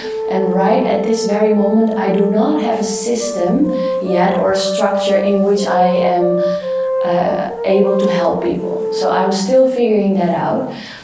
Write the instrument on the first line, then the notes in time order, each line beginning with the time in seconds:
horn
0.00 A4
3.19 D5
3.62 C5
4.05 D5
4.26 C5
4.48 D5
5.55 C5
6.19 D5
6.61 C5
7.25 D5
7.49 A#4
7.69 C5
8.34 A#4
8.55 A4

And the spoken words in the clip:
And right at this very moment, I do not have a system yet or a structure in which I am uh, able to help people. So I'm still figuring that out.